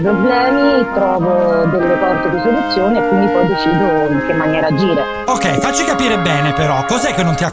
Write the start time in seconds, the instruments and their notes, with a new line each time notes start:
0.00 bassoon A#2, clarinet C#4, oboe F4, flute A#4
0.59 bassoon A#3
0.88 bassoon G#3, clarinet C4
1.18 bassoon G3, clarinet A#3, oboe D#4, flute D#5
1.49 oboe F4
1.77 bassoon C4, clarinet D#4, oboe G4
2.32 oboe C5, flute F5
2.38 bassoon G#3
2.92 bassoon A#3, clarinet D4, oboe A#4
3.49 bassoon D#4, clarinet D#4, flute G5
4.09 bassoon C4, oboe G#4, flute G#5
4.68 bassoon G#3, clarinet G#4, oboe C5
5.25 bassoon C#4, oboe C#5, flute F5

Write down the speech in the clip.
problemi, trovo delle porte di soluzione e quindi poi decido in che maniera agire. Ok, facci capire bene però, cos'è che non ti ha